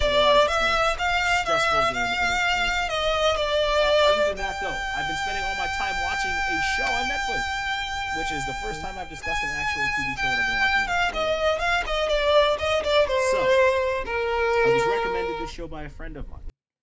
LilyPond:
\new Staff \with { instrumentName = "violin" } { \time 4/4 \tempo 4 = 124 d''4 e''4 f''4 e''4 | f''2 dis''4 d''4~ | d''4 g''2.~ | g''1~ |
g''2. gis''4~ | gis''4 g''4. f''8 dis''4 | f''8 dis''8 d''4 dis''8 d''8 c''4~ | c''4 ais'2. | }